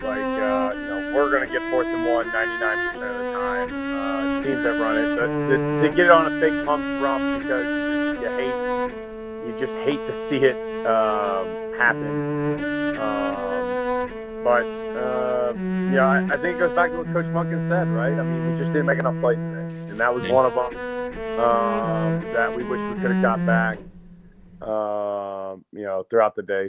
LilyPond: \new Staff \with { instrumentName = "cello" } { \time 4/4 \tempo 4 = 81 c'4 d'4 e'4 f'4 | b4 cis'4 d'4 d4 | d'4 cis'4 d'4 b4 | a1 |
d4 d'8 cis'8 b4 a4~ | a4 fis4 b4 e4~ | e2. ais4 | b8 a8 gis8 e8 a8 gis8 fis8 f8 | }